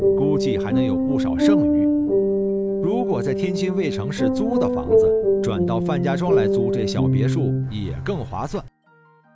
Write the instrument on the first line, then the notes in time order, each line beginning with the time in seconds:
tuba
0.00 G3
0.70 C4
1.38 D4
2.07 G3
4.18 C4
4.50 B3
4.88 A3
5.23 G3
5.54 F3
6.27 G3
6.95 C3